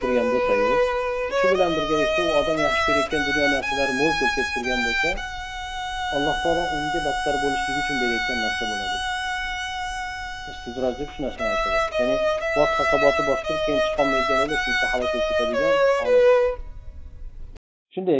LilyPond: \new Staff \with { instrumentName = "violin" } { \time 4/4 \tempo 4 = 116 b'2~ b'8 cis''8 dis''4~ | dis''4 e''4 fis''4 gis''4~ | gis''4 g''4 fis''2~ | fis''1~ |
fis''1~ | fis''2 e''4 dis''4 | e''2 dis''4 e''4 | fis''4 dis''4 cis''4 b'4 | }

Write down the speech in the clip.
turgan bo'lsayu shu bilan birgalikda u odam yaxshi ko'rayotgan dunyo narsalari mo'l ko'l kelib turgan bo'lsa alloh taolo unga battar bo'lishligi uchun berayotgan narsa bo'ladi bu. Istidroj deb shu narsani aytadi. Ya'ni botqaqa botib bosib turib keyin chiqolmaydigan bo'lib shuncha halok bo'lib ketadigan holat. Shunday